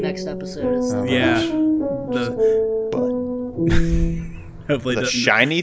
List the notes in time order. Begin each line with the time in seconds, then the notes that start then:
0.00 F#3
0.61 B3
1.21 E4
1.49 D#4
1.80 C#4
2.07 B3
2.36 A3
2.94 B3
3.57 E3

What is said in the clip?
next episode is the Oh, yeah. the butt. hopefully the shiny